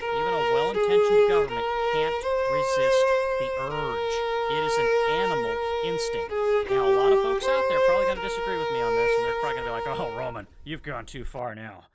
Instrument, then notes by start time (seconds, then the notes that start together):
violin
0.00 A#4
0.73 G#4
1.48 A#4
2.22 C5
3.69 A#4
6.28 G#4
6.68 G4
7.42 C5
8.14 A#4